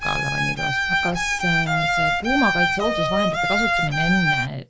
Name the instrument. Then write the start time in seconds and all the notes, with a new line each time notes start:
violin
0.00 G#5
0.56 G5
1.14 G#5
1.39 G5
1.66 F5
2.24 G5
2.79 D#5
3.33 F5
3.91 G5